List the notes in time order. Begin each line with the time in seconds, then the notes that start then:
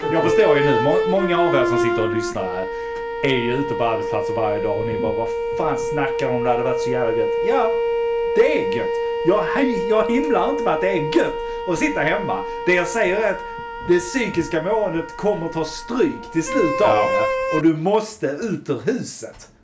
0.00 A4
1.16 F4
2.36 A#4
16.45 C5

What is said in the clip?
Jag förstår ju nu, må- många av er som sitter och lyssnar här är ju ute på arbetsplatser varje dag och ni bara vad fan snackar de om? Det hade varit så jävla gött. Ja, det är gött. Jag, jag himlar inte med att det är gött att sitta hemma. Det jag säger är att det psykiska måendet kommer ta stryk till slut av Ja. det. Och du måste ut ur huset.